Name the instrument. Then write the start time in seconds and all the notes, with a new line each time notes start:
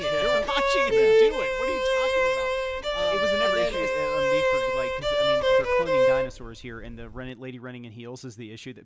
violin
0.00 D5
0.47 C#5
0.89 A4
1.31 C5
2.83 D5
3.71 C5
5.01 D5
5.41 C5
5.64 B4
5.85 C5